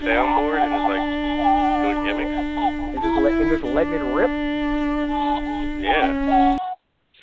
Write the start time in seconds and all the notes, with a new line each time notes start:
0.00 D4
3.02 E4
3.62 D4
5.99 C#4